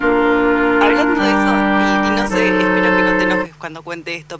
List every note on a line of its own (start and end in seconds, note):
0.00 1.16 A#3
0.00 2.28 D4
0.00 1.15 F4
0.00 2.31 A#4
1.17 2.30 G3
1.17 2.29 G4
2.28 3.45 F#3
2.28 3.43 D#4
2.28 3.44 A4
2.28 3.46 C5